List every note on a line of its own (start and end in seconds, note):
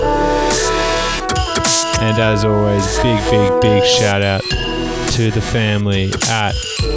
0.00 0.59 D4
0.59 1.18 E4
1.20 1.46 F#4
1.46 2.93 E4
2.94 3.23 D#4
3.24 4.13 B3